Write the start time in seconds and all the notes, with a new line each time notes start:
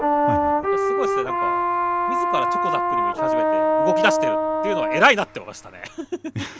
0.00 D4
0.63 G4
1.27 F4
3.16 D#4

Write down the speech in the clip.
はいはいはい。すごいですね。なんか自らチョコザップにも行き始めて動き出してるっていうのは偉いなって思いましたね。